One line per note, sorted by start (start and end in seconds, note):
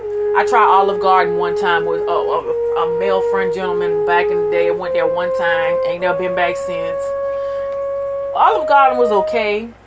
0.00 2.40 G#4
2.42 3.59 A#4
3.59 4.79 G#4
4.82 5.98 C5
5.98 8.38 C#5
8.43 9.59 D#5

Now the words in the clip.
I tried Olive Garden one time with a, a, a, male friend gentleman back in the day. I went there one time, ain't never been back since. Olive Garden was okay,